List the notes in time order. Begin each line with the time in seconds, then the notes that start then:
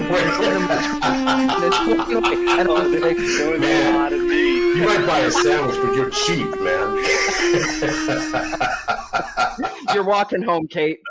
0.00 D4
1.03 C4
1.51 G4
1.79 E4
2.06 F4
3.57 E4
4.08 F4
5.10 D#4
5.33 F4
5.59 G4
6.12 G#4
6.38 G4
7.40 F4
7.61 D#4